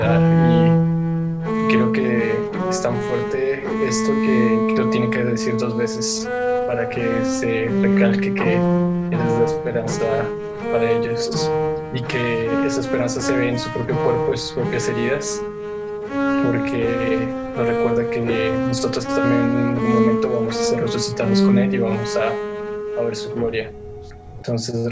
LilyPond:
\new Staff \with { instrumentName = "double bass" } { \time 4/4 \tempo 4 = 82 e2 a4 gis8 fis8 | gis4 a2.~ | a8 b4 c'4 g4 f8~ | f8 dis4 gis4 ais4 dis8~ |
dis8 dis'8 cis'8 c'8 cis'8 dis'8 dis4 | gis2 cis'4 c'4 | ais4 c'4 cis'4 a4 | ais8 gis8 g4 gis2 | }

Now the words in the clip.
dar. Y, y creo que es tan fuerte esto que lo tiene que decir dos veces para que se recalque que eres la esperanza para ellos y que esa esperanza se ve en su propio cuerpo, en sus propias heridas, porque nos recuerda que nosotros también en algún momento vamos a ser resucitados con Él y vamos a, a ver su gloria. Entonces